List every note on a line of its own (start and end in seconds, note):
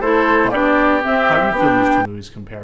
0.00 0.51 A3
0.00 0.52 E4
0.00 0.51 A4
0.00 0.50 C5
0.50 1.03 B3
0.50 1.01 D4
0.50 2.04 G4
0.50 1.02 D5
1.01 1.53 C4
1.01 1.51 C4
1.01 1.55 E5
1.51 2.03 B3
1.51 2.05 D4
1.51 2.05 G5